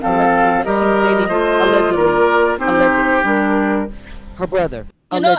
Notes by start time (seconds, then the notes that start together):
0.00 F3 C4 A4 F5
0.64 G3 G4 A#4 D#5
1.28 A3 F4 C5
1.92 A#3 A#4 D5
2.57 C4 D#4 G4 C5
3.22 G3 D4 A#4